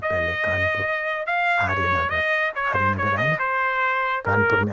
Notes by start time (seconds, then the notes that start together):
0.02 D#5
1.26 F5
1.67 C#5
2.09 D#5
2.55 C#5
2.73 C5
2.97 C#5
3.17 D#5
3.39 C5
4.25 A#4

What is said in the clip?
पहले कानपुर आर्यनगर आर्यनगर है ना? कानपुर में